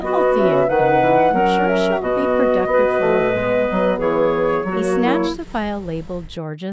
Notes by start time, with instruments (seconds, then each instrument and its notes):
0.00 horn B3, bassoon B3, clarinet F#4, flute D#5
0.36 horn C#4, flute E5
0.66 bassoon D#3, horn D#4, clarinet B4, flute F#5
1.01 bassoon E3
1.32 bassoon F#3, horn C#4, clarinet A#4
1.67 flute E5
2.00 bassoon B2, horn B3, clarinet F#4, flute D#5
2.66 bassoon B3, horn F#4, clarinet B4
3.00 bassoon A3
3.33 bassoon G#3, horn B3
3.71 bassoon F#3
3.98 bassoon E3, clarinet G#4, flute C#5
4.63 bassoon F#3, clarinet F#4
4.70 horn A#3
5.01 clarinet E4